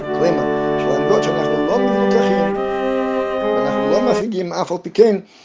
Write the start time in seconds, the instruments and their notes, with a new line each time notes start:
0.00 cello D3, horn A3, saxophone F#4, clarinet D5
1.68 cello G3, horn B3, saxophone G4
2.54 cello C4, horn C4, clarinet D#5
3.38 cello G#3, saxophone G#4